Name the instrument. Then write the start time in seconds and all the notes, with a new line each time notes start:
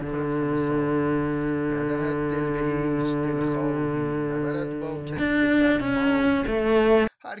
cello
0.00 D3
5.18 D4
5.80 C#4
6.47 A3